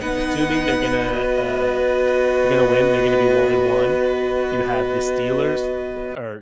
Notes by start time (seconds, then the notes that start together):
0.00 B3 D#4 B4 F#5
1.12 F#4 D#5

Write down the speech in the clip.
am assuming they're gonna uh, they're gonna win. They're gonna be one and one. You have the Steelers, or